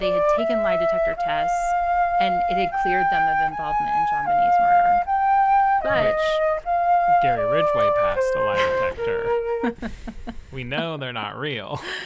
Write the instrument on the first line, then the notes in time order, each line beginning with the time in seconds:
flute
0.00 D5
0.37 E5
1.16 F5
2.71 G5
3.50 G#5
4.25 F5
5.06 G5
5.81 D#5
6.64 F5
7.36 D5
8.15 C5
8.96 A#4